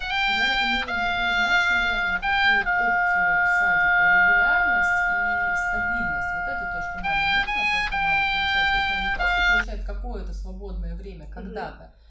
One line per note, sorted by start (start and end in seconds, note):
0.00 0.86 G5
0.87 2.18 F5
2.22 2.65 G5
2.65 7.02 F5
7.02 7.46 G5
7.46 7.90 G#5
7.91 9.19 G5
9.19 9.62 F5